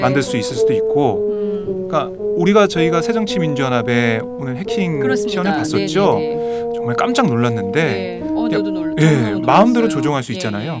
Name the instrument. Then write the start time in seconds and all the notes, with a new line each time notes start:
tuba
0.00 C#4
0.26 B3
0.55 A3
1.07 G#3
1.65 F#3
2.17 G#3
2.74 A#3
3.27 B3
4.65 A#3
4.91 G#3
5.45 D#3
6.01 A#3
8.20 D#4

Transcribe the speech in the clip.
만들 수 있을 수도 있고, 음. 그러니까 우리가 저희가 새정치민주연합의 오늘 해킹 그렇습니다. 시연을 봤었죠. 네, 네, 정말 깜짝 놀랐는데 네. 네. 어, 그냥- 놀. 예. 마음대로 조정할 수 예, 있잖아요.